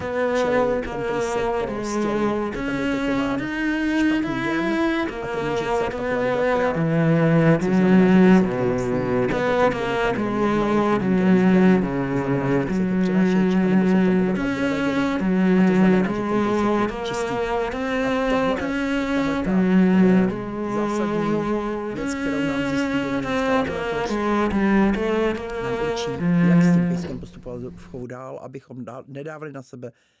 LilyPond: \new Staff \with { instrumentName = "cello" } { \time 4/4 \tempo 4 = 71 b4 ais4 gis4 cis'4 | dis'4 e'4 ais4 b4 | e4 fis4 b,4 b8 ais8 | gis4 fis4 cis4 fis4~ |
fis4 cis'4 fis4 gis4 | ais4 c'4 cis'4 fis4 | gis2 cis'4. c'8 | ais8 gis8 g8 a8 ais4 f4 | }